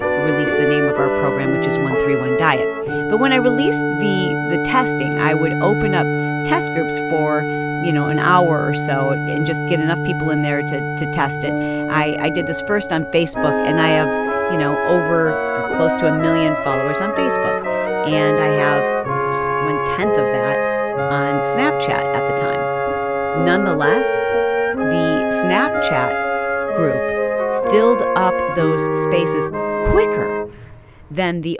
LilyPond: <<
  \new Staff \with { instrumentName = "trumpet" } { \time 4/4 \tempo 4 = 63 d''4 e''2 fis''4~ | fis''1~ | fis''1~ | fis''2 gis''2 |
fis''4 e''4 dis''8 e''16 fis''16 dis''4 | cis''4 dis''4 f''2~ | f''4 g''4 gis''4 f''4 | dis''4 cis''2 c''4 | }
  \new Staff \with { instrumentName = "horn" } { \time 4/4 fis'4 b'8 g'8 a'2~ | a'1~ | a'1~ | a'2 gis'2 |
cis''8 dis''4 cis''4 c''16 ais'16 c''4 | gis'4 c''4 cis''2~ | cis''2 dis''4. cis''8~ | cis''8 c''4. ais'4 gis'4 | }
  \new Staff \with { instrumentName = "trombone" } { \time 4/4 d'2 cis'4 d'4~ | d'1~ | d'1~ | d'2 dis'4 e'4~ |
e'8 dis'8 e'8 gis'8 a'8 dis'8 gis'8 fis'8 | f'4 gis'2.~ | gis'4 ais'4 gis'2~ | gis'8. fis'16 f'4 g'4 dis'4 | }
  \new Staff \with { instrumentName = "tuba" } { \time 4/4 b8 a8 g8 e8 a4 d4~ | d1~ | d1 | d'4 cis'4 c'4 cis'4 |
ais8 c'8 cis'4 fis4 gis4 | cis4 gis4 cis2 | cis'8 c'8 a8 ais8 c'4 cis'4 | gis4 ais4 dis4 gis4 | }
>>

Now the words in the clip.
released the name of our program, which is 131 Diet. But when I released the the testing, I would open up test groups for you know an hour or so and just get enough people in there to to test it. I I did this first on Facebook, and I have you know over or close to a million followers on Facebook, and I have one tenth of that on Snapchat at the time. Nonetheless, the Snapchat group filled up those spaces quicker than the